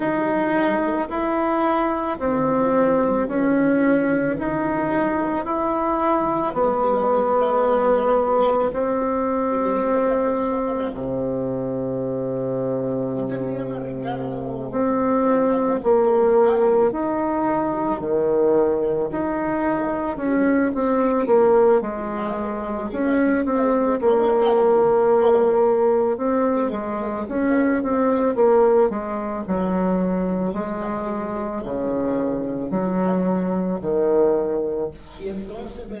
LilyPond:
\new Staff \with { instrumentName = "bassoon" } { \time 4/4 \tempo 4 = 55 dis'4 e'4 c'4 cis'4 | dis'4 e'4 b2 | c'2 c2~ | c4. c'4 ais4 dis'8~ |
dis'8 dis4 dis'4 cis'8 c'8 ais8 | gis4 cis'8 c'8 ais2 | c'8 gis8 cis'8 c'8 ais8 gis8 fis4 | gis4 cis4 fis4 dis4 | }